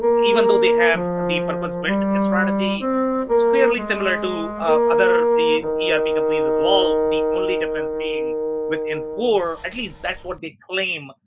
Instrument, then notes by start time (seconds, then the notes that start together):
bassoon
0.00 A#3
0.93 F3
1.86 G3
2.79 C4
3.28 A#3
3.76 G#3
4.65 A#3
5.61 D#3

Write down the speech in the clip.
even though they have the purpose-built strategy, it's fairly similar to uh, other ERP companies as well. The only difference being with Infor, at least that's what they claim